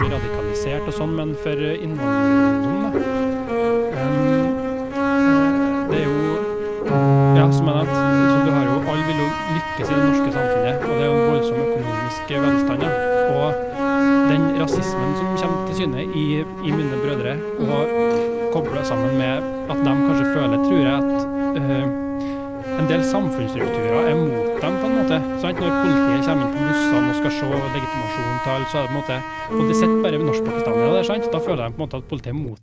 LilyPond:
\new Staff \with { instrumentName = "double bass" } { \time 4/4 \tempo 4 = 61 gis2 cis'4 c'8 ais8 | c'4 cis'4 gis4 cis4 | cis'4 dis'4 cis'8 b8 ais4 | dis'8 cis'8 b4 cis'4 fis4~ |
fis4 gis4 ais4 c'4 | cis'2. c'4 | ais4 c'4 cis'4 d'4 | dis'2 a4 ais4 | }